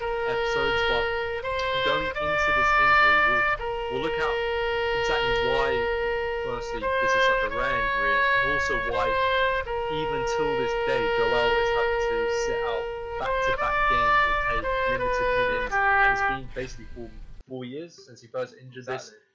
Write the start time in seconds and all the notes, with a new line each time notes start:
0.00 A#4
1.43 C5
2.14 D5
3.58 A#4
6.81 C5
7.49 C#5
8.92 C5
9.65 A#4
13.24 C5
13.56 D5
14.62 C5
14.98 B4
15.70 G4